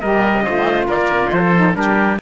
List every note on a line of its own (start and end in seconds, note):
0.00 0.46 G3
0.00 0.46 G4
0.00 0.43 A#4
0.00 0.87 D#5
0.44 0.87 A3
0.44 1.54 F4
0.44 0.86 C5
0.86 1.31 A#3
0.86 1.30 A#4
0.86 1.31 D5
1.31 1.75 F3
1.31 1.77 A4
1.31 1.75 C5
1.55 1.73 D#4
1.73 2.18 G3
1.73 2.17 D4
1.73 2.19 G4
1.73 2.19 A#4